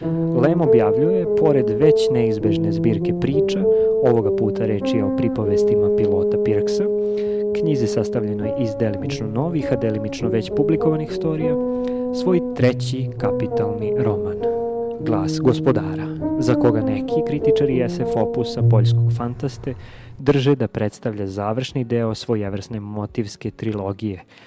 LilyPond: \new Staff \with { instrumentName = "tuba" } { \time 4/4 \tempo 4 = 100 e4 a4 gis4 a4 | e4 f8 g8 a4 g4 | c'4 gis2.~ | gis2 cis'4 cis4 |
cis'4 fis8 gis8 ais8 fis8 b4~ | b4 b,4 b8 ais8 gis4 | ais4 dis2 dis'8 d'8 | c'8 ais8 a8 f8 ais4 ais,4 | }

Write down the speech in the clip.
Lem objavljuje, pored već neizbežne zbirke priča, ovoga puta reč je o pripovestima pilota Pirksa, knjizi sastavljenoj iz delimično novih, a delimično već publikovanih storija, svoj treći kapitalni roman, Glas gospodara, za koga neki kritičari SF opusa poljskog fantaste drže da predstavlja završni deo svojevrsne motivske trilogije,